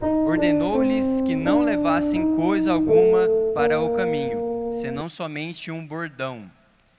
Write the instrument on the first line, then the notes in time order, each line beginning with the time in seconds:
tuba
0.01 D#4
0.37 D4
0.72 C4
1.45 D4
2.14 D#4
2.87 A3
3.56 A#3